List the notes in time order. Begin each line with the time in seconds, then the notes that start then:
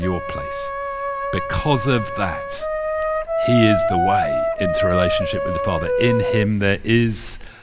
0.00 C#5
2.58 D#5
3.26 E5
3.89 F#5
4.22 E5
4.55 D#5
5.20 C#5
5.84 B4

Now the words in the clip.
your place. Because of that, He is the way into relationship with the Father. In Him there is